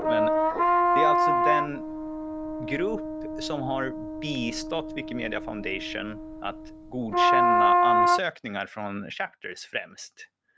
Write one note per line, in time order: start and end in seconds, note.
0.00 0.55 D#4
0.57 1.66 F4
1.66 7.11 D#4
7.11 8.19 F4